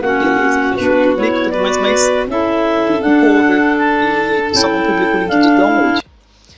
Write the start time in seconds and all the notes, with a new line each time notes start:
0.00 A#3 C#4 F#4 F#5
0.75 B3 D4 B4
1.16 E4 C#5
1.50 F#4 B4 D5
2.27 C#4 E4 A4 E5
3.01 D4 F#5
3.77 A5
4.52 C#4 E4 G5
5.27 D4 F5
5.65 E4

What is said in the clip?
Beleza, fechou. Publico tudo mais, mas publico o cover e só não publico o link de download.